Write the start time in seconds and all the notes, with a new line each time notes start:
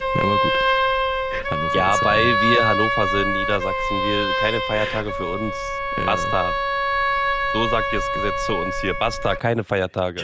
0.00 C5
1.43 C#5
3.59 C5
5.07 C#5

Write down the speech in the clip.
aber gut. Hannover ja, weil Hannover. wir Hannover sind, Niedersachsen, wir keine Feiertage für uns. Ja. Basta. So sagt das Gesetz zu uns hier. Basta, keine Feiertage.